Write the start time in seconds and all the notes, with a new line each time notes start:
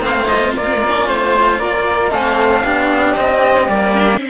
0.00 A3 C4 C5 F5
0.27 F4 D#5
0.55 A#3 A#4 D5
1.07 A3 C5
1.58 A#3 A#4 D5
2.11 A3 C4 A4 F5
2.63 B3 D4 G4
3.15 C4 D#5
3.67 G3 A#3 D5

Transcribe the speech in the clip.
agindo, irmãos. Para, olha para o teu filho